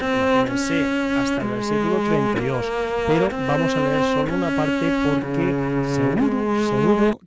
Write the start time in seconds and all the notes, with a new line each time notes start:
0.00 C4
0.47 C#4
1.41 G#3
2.38 A#3
3.30 C4
4.29 C#4
5.22 C#3
6.19 G#3